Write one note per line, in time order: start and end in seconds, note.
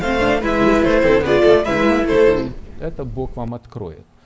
0.00 0.41 A3
0.00 0.20 C4
0.00 0.39 C5
0.00 0.41 F5
0.20 0.40 D4
0.39 0.82 G#3
0.39 1.23 E4
0.39 1.01 B4
0.39 0.83 E5
0.82 1.02 A3
0.82 1.24 C5
1.02 1.21 C4
1.02 1.22 A4
1.21 1.41 B3
1.21 1.65 F4
1.21 1.41 G#4
1.21 1.64 D5
1.41 1.64 A3
1.41 1.61 A4
1.64 2.03 G#3
1.64 2.48 E4
1.64 2.05 B4
1.64 2.05 E5
2.03 2.44 A3
2.03 2.47 A4
2.03 2.48 C5